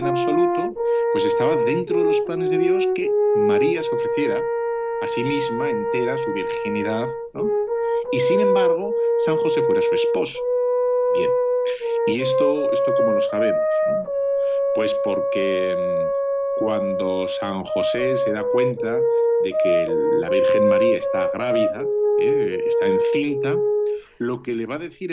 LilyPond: \new Staff \with { instrumentName = "horn" } { \time 4/4 \tempo 4 = 80 f'4 ais'4. gis'8 fis'4 | gis'4 ais'2.~ | ais'4.~ ais'16 gis'8 ais'8 b'4 ais'16~ | ais'4.~ ais'16 b'2 ais'16~ |
ais'16 c''8 cis''4 dis''4 cis''4~ cis''16~ | cis''2.~ cis''8 dis''8 | cis''8 b'8 ais'4 dis''8 ais'8 c''4 | cis''8 dis''8 gis'4 ais'4 gis'4 | }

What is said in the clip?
en absoluto, pues estaba dentro de los planes de Dios que María se ofreciera a sí misma entera su virginidad, ¿no? Y sin embargo, San José fuera su esposo. Bien. ¿Y esto, esto cómo lo sabemos? ¿no? Pues porque mm, cuando San José se da cuenta de que la Virgen María está grávida, ¿eh? está encinta, lo que le va a decir